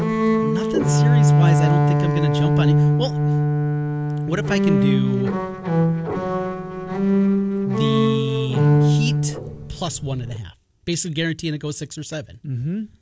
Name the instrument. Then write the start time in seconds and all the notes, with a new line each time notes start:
double bass
0.00 A3
0.82 D3
4.47 G3
5.30 F#3
5.66 E3
6.13 F#3
6.93 G3
7.74 A3
8.54 D3